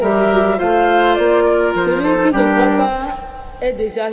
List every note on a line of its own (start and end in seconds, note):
0.00 0.59 G3
0.00 0.57 G4
0.00 0.58 A#4
0.00 0.59 E5
0.57 1.18 A3
0.57 2.01 F4
0.57 1.44 C5
0.57 1.15 F5
1.15 1.74 A#3
1.15 1.72 D5
1.44 2.01 A#4
1.74 2.31 F3
1.74 2.33 C5
2.02 2.31 D#4
2.02 2.31 A4
2.31 2.90 G3
2.31 2.88 D4
2.31 2.89 G4
2.31 2.92 A#4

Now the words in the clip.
au jugement. Celui qui ne croit pas est déjà